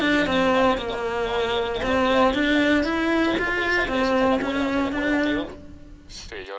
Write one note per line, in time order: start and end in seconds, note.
0.00 0.26 D4
0.26 0.77 C4
0.77 1.81 A#3
1.82 2.34 C4
2.34 2.84 D4
2.84 3.35 E4
3.39 3.88 F4
3.88 4.39 C4
4.41 4.91 C#4
4.91 5.43 D4